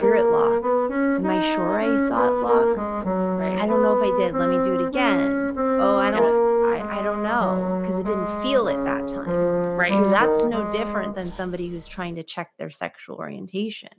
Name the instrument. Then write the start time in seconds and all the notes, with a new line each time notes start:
bassoon
0.00 A#3
0.61 B3
0.88 C#4
1.23 D#4
1.80 C#4
2.15 B3
2.45 A#3
2.75 G#3
3.04 F#3
3.67 B3
4.32 C4
4.91 C#4
5.55 C4
6.15 A#3
6.78 G#3
7.39 F#3
8.03 G#3
8.61 C#3
9.25 F3
9.88 G3
10.18 D#3
10.52 G#3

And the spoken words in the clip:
hear it lock? Am I sure I saw it lock? Right i don't know if I did. Let me do it again. Oh, I don't Yes. I I don't know because it didn't feel it that time." So Right. that's no different than somebody who's trying to check their sexual orientation.